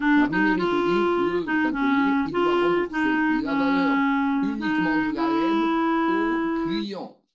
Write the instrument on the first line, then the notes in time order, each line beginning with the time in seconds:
clarinet
0.00 D4
0.30 D#4
0.57 F4
1.44 D#4
1.71 C#4
2.31 F4
2.90 D#4
3.43 C#4
4.57 D#4
5.14 E4